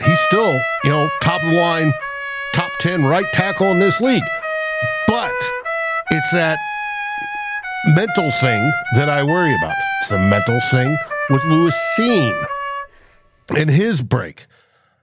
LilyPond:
\new Staff \with { instrumentName = "trumpet" } { \time 4/4 \tempo 4 = 149 dis''4 e''4 cis''4 dis''4~ | dis''4 cis''2. | dis''4 e''4 fis''8 e''8 dis''4~ | dis''4 b'4 e''4 fis''4 |
gis''2. fis''4 | f''2 fis''4 a''4 | g''4 e''4 fis''4 e''8 d''8 | cis''4 e''4 d''4 cis''4 | }